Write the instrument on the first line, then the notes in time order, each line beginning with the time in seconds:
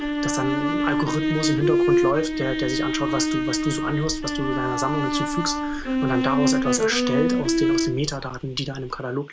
viola
0.00 D4
1.06 D#4
1.60 F4
2.14 D#4
4.22 D4
5.85 C4
6.64 B3
6.78 A3
6.89 B3
7.45 E4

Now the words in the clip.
dass dann ein Algorithmus im Hintergrund läuft, der, der sich anschaut, was du, was du so anhörst, was du so deiner Sammlung hinzufügst und dann daraus etwas erstellt aus den, aus den Metadaten, die da in dem Katalog